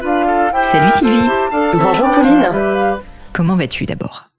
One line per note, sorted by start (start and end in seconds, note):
0.00 0.51 D4
0.00 0.50 F4
0.00 0.25 B4
0.00 0.52 F5
0.27 0.52 A4
0.51 1.00 E4
0.51 1.02 G4
0.51 0.76 C5
0.51 1.02 G5
0.76 1.01 A#4
1.00 1.24 F4
1.00 1.26 A4
1.00 1.50 C5
1.00 2.01 A5
1.24 1.49 E4
1.24 1.51 G4
1.50 1.76 D4
1.50 2.00 A4
1.50 1.75 F5
1.76 2.00 C4
1.76 2.02 E5
2.00 2.27 B3
2.00 2.49 D4
2.00 2.22 D5
2.00 2.24 G5
2.22 2.50 F3
2.22 2.47 C5
2.22 2.49 F5
2.49 3.00 G3
2.49 2.98 G4
2.49 3.02 B4
2.49 2.74 E5
2.74 2.98 F5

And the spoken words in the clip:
Salut Sylvie. Bonjour Pauline. Comment vas-tu d'abord?